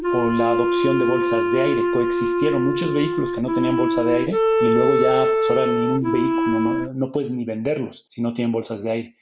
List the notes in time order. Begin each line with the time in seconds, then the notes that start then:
0.00 F4
3.44 E4
4.29 A4
6.00 E4